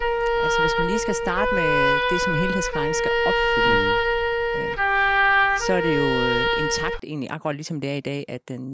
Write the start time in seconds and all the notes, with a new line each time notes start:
0.00 A#4
1.36 B4
2.72 A#4
4.76 G4
5.59 A#4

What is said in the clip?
altså hvis man lige skal starte med det, som helhedsplejen skal opfylde, mm. øh, så er det jo øh, intakt egentlig, akkurat ligesom det er i dag, at den